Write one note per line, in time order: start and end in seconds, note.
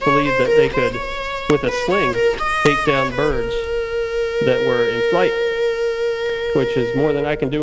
0.01 0.24 C#5
0.24 0.46 C5
0.46 0.69 A#4
0.72 0.93 C5
0.93 1.64 C#5
1.67 1.90 B4
1.90 2.13 C#5
2.13 2.37 A#4
2.39 2.86 D#5
2.86 3.10 C#5
3.11 3.32 B4
3.32 7.60 A#4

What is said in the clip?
believed that they could, with a sling, take down birds that were in flight which is more than I can do